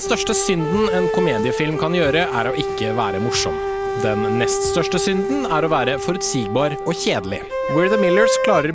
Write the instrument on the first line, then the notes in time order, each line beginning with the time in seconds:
violin
0.00 G4
0.57 A4
1.73 G4
7.49 C5